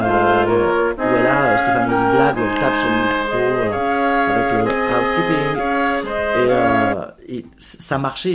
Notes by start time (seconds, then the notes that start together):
0.00 F4 C5 F5
0.07 A3
0.46 A#3 A#4 C#5
0.96 C4 D#4 G#4 D#5
1.39 C#4 F5
1.86 A#3 A#4 G5
2.33 G#3 D#4 C5 G#5
3.27 G#4 D#5
3.70 C#4 C#5 F5
4.63 C4 D#5 G#5
5.55 C#4 C#5 F5
6.02 G#3 C5 D#5
6.48 C#4 C#5 F5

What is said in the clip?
où elle a cette fameuse blague où elle tape sur le micro avec le housekeeping. Euh, et, ça marchait.